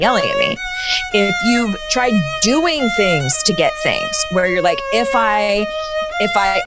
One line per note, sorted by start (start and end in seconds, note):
0.01 0.56 C#5
0.56 1.11 F#5
1.11 1.64 F5
1.64 2.75 D#5
2.78 3.20 F5
3.20 3.32 F#5
3.32 4.43 D#5
4.44 5.55 C#5
5.57 6.11 D#5
6.11 6.65 F5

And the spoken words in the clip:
yelling at me. If you've tried doing things to get things where you're like, if I if I